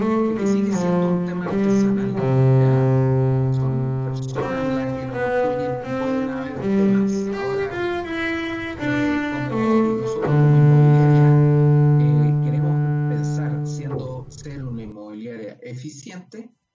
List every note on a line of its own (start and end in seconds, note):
0.00 0.36 A3
0.36 0.73 G3
0.73 1.46 F3
1.49 2.18 G3
2.18 4.37 C3
4.41 5.13 C4
5.13 5.83 B3
5.83 6.57 C4
6.61 7.33 G3
7.33 7.69 G4
7.70 8.04 F4
8.04 8.77 E4
8.78 9.50 D4
9.50 10.23 A3
10.26 13.92 D3